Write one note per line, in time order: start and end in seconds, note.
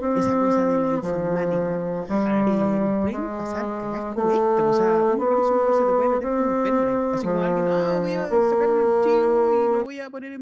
0.00 1.02 C4
1.02 2.05 F3
2.08 3.11 G3
3.11 4.15 G#3
4.15 5.18 A3
5.18 6.21 B3
6.22 7.23 C4
7.23 8.27 F3
8.30 9.85 A#3